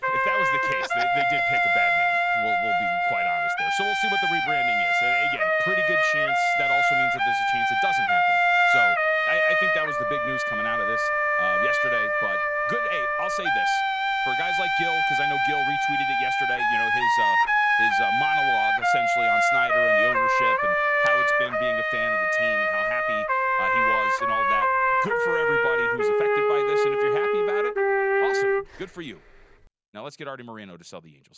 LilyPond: \new Staff \with { instrumentName = "trumpet" } { \time 4/4 \tempo 4 = 67 c''4 f''2. | g''4 f''4 dis''4 f''4 | g''4 f''4 dis''4 d''4~ | d''2. g''4~ |
g''2~ g''8 gis''8 ais''8 gis''8 | g''4 f''4 dis''8 c''8 d''4 | dis''2 c''4 cis''8 c''8 | ais'4 gis'2 g'4 | }